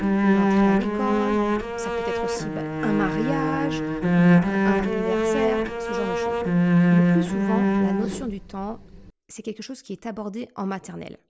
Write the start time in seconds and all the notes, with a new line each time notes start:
0.00 G3
0.82 G#3
1.60 A#3
2.40 D#3
4.02 F3
4.43 G3
4.85 A3
5.66 A#3
6.45 F3
7.29 G3